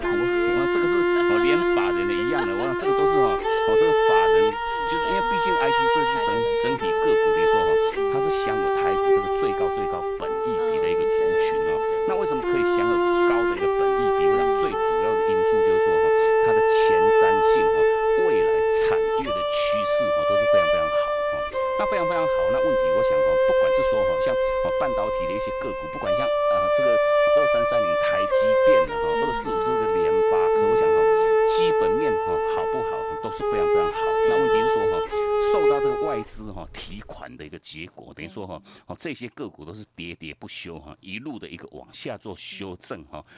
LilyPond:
\new Staff \with { instrumentName = "violin" } { \time 4/4 \tempo 4 = 53 f'2~ f'8 g'8 a'4 | ais'2 a'4 g'4~ | g'4 a'2 f'4 | g'4 a'2.~ |
a'4 d''2 c''4~ | c''2. d''4~ | d''4 c''8 ais'8 a'2~ | a'4. gis'8 a'4 gis'4 | }